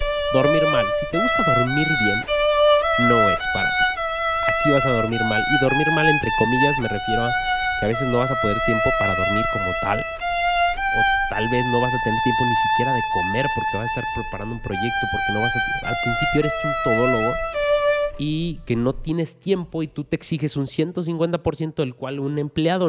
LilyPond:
\new Staff \with { instrumentName = "violin" } { \time 4/4 \tempo 4 = 106 d''2 e''4 fis''4 | d''4 e''4 fis''4 e''4~ | e''4 fis''4 gis''4 a''4 | fis''2 e''2~ |
e''2 f''4 g''4 | a''1~ | a''2 g''2 | f''4 e''2 d''4 | }